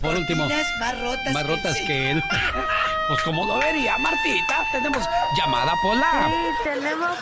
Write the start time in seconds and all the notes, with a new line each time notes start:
0.03 F5
0.83 G5
2.52 D#5
3.32 A5
4.99 A#5